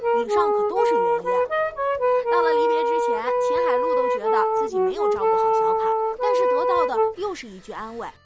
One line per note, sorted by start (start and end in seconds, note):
0.00 0.25 A#4
0.25 0.72 G#4
0.72 1.21 A#4
1.23 1.47 B4
1.48 1.73 D#5
1.74 1.98 C#5
1.98 2.22 B4
2.23 3.21 A#4
3.22 4.20 B4
4.20 4.68 A4
4.68 4.93 F#4
4.93 5.17 G#4
5.17 6.16 A4
6.18 6.91 B4
6.91 7.16 A4